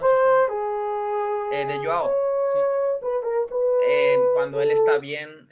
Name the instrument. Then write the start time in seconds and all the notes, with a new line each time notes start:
horn
0.01 C5
0.48 G#4
2.00 C#5
3.01 B4
3.22 A#4
3.50 B4
4.52 A4